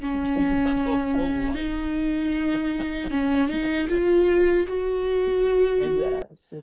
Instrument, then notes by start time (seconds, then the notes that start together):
viola
0.00 C#4
1.54 D#4
3.10 C#4
3.48 D#4
3.89 F4
4.67 F#4